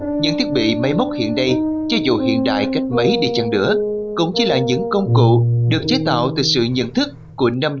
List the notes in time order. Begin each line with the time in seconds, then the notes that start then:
0.00 D4
1.47 D#4
2.18 C4
2.91 A#3
3.61 G#3
4.33 A#3
5.05 A#2
5.80 D#3